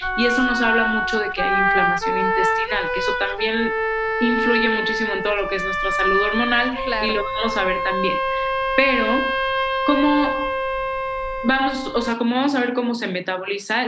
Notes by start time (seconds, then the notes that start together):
0.01 F#4
1.36 G4
2.00 A4
2.68 B4
3.37 A4
5.37 D5
6.74 C5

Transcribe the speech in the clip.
Y eso nos habla mucho de que hay inflamación intestinal, que eso también influye muchísimo en todo lo que es nuestra salud hormonal y lo vamos a ver también. Pero, ¿cómo vamos, o sea, cómo vamos a ver cómo se metaboliza?